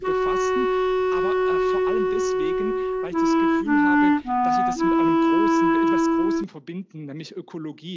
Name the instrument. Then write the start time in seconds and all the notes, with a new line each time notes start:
clarinet
0.02 F#4
3.10 E4
3.63 D4
4.24 B3
4.76 E4